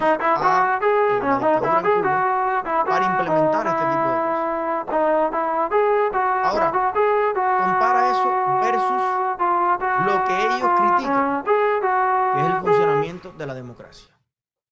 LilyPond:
\new Staff \with { instrumentName = "trombone" } { \time 4/4 \tempo 4 = 147 dis'8 e'8 fis'4 gis'4 cis'8 dis'8 | e'8 gis'8 fis'4. e'8 fis'4 | dis'4 e'2. | dis'4 e'4 gis'4 fis'4 |
e'8 fis'8 gis'4 fis'2~ | fis'2. f'4 | fis'2 f'4 cis'4 | gis'4 fis'2 gis'4 | }